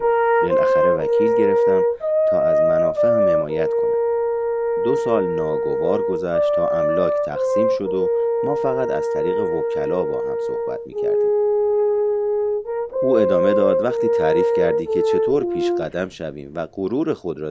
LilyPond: \new Staff \with { instrumentName = "horn" } { \time 4/4 \tempo 4 = 121 ais'4 c''4 ais'2 | dis''2 d''4 ais'4~ | ais'1~ | ais'8. d''2 c''4 ais'16~ |
ais'1~ | ais'2 gis'2~ | gis'4. ais'8 c''2 | ais'2 a'4 f'4 | }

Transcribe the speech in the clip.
بالاخره وکیل گرفتم تا از منافع هم حمایت کند. دو سال ناگوار گذشت تا املاک تقسیم شد و ما فقط از طریق وکلا با هم صحبت می کردیم. او ادامه داد وقتی تعریف کردی که چطور پیش قدم شویم و غرور خود را